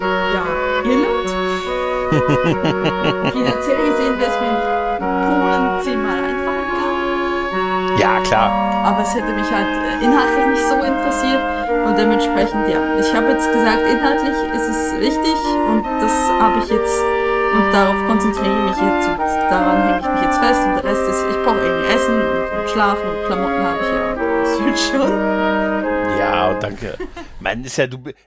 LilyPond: <<
  \new Staff \with { instrumentName = "flute" } { \time 4/4 \tempo 4 = 72 cis''2 dis''4 cis''4 | dis''4 f''4 fis''4 gis''4~ | gis''4 ais''2 gis''4 | g''4 f''2 g''4~ |
g''2 ais''4 a''4 | ais''2 a''4 g''8 f''8 | g''4 dis''2. | f''8 dis''8 cis''4 dis''4 c''4 | }
  \new Staff \with { instrumentName = "oboe" } { \time 4/4 ais'8 b'8 cis''4. b'8 ais'4 | b'2 ais'4 cis''4~ | cis''2. c''4 | g'4 c''4 ais'2~ |
ais'2. dis''4 | d''2 dis''8 f''8 ais'8 c''8 | d''4 c''2. | cis''4 g'8 gis'8 ais'4 gis'4 | }
  \new Staff \with { instrumentName = "clarinet" } { \time 4/4 fis'1~ | fis'4 gis'4 cis'8 fis'4. | f'4 fis'4 ais4 dis'4~ | dis'2 d'4 dis'4~ |
dis'2~ dis'8 f'8 dis'8 f'8 | g'2~ g'8 f'8 dis'4 | d'4 g'2 gis'4~ | gis'4 e'4 dis'2 | }
  \new Staff \with { instrumentName = "bassoon" } { \time 4/4 fis8 gis8 ais8 fis8 b4 fis4 | b8 ais8 gis4 fis4 cis'4 | cis4 fis4 g4 gis4 | ais4 gis4 ais4 dis4~ |
dis2 dis'8 d'8 c'4 | ais4 g4 c'8 d'8 dis'8 d'8 | c'8 b8 c'2 gis4 | cis'8 c'8 ais8 gis8 g4 gis4 | }
>>